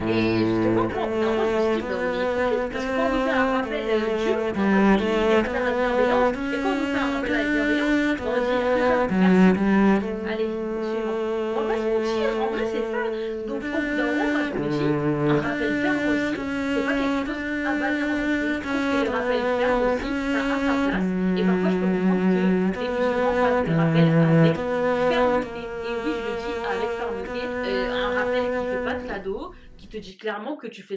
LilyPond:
\new Staff \with { instrumentName = "cello" } { \time 4/4 \tempo 4 = 66 a,4 a4 b4 c'4 | a4 g8 a8 b4 cis'4 | d'4 b4 fis8 g8 a4~ | a2. d'4 |
d4 d'4 cis'4 d'4~ | d'8 cis'8 b4 cis'4 fis4~ | fis4 b4 e4 b4 | ais2 b2 | }